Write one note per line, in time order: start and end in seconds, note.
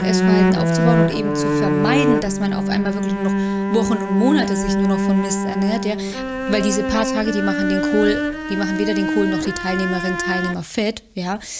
0.00 0.55 F#3
0.55 1.10 E3
1.12 2.23 D3
2.23 6.12 G3
6.13 7.24 C4
7.24 8.33 D4
8.33 9.44 D#4
9.46 10.54 F4